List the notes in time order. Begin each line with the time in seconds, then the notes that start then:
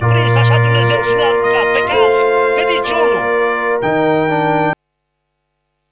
0.00 A#2 F4 A#4 D5
0.92 A#3
1.42 D#5
1.87 A3 C5 F5
2.83 A#3 A#4 D5
3.81 D#3 D#4 G5
4.28 D4